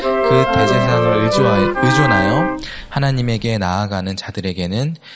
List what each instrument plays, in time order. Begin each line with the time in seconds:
0.00 bassoon C4, clarinet G4, oboe C5, flute E5
0.22 bassoon A#3
0.45 bassoon A3, clarinet C4, flute F5
0.65 bassoon G3, clarinet G4, flute E5
0.79 clarinet C4
0.87 bassoon F3, clarinet A4, flute D5
1.30 bassoon G3, clarinet G4, oboe B4
1.53 clarinet F4
1.73 bassoon C3, clarinet D#4, oboe G4, flute C5